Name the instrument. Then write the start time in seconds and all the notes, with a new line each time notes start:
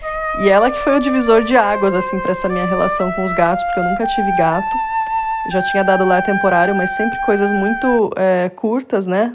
flute
0.01 D#5
0.50 D5
1.50 C5
2.49 D5
2.98 E5
3.50 F5
4.01 G5
4.50 A5
5.50 G5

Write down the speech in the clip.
E ela que foi o divisor de águas assim para essa minha relação com os gatos, porque eu nunca tive gato. Já tinha dado lá temporário, mas sempre coisas muito é, curtas, né?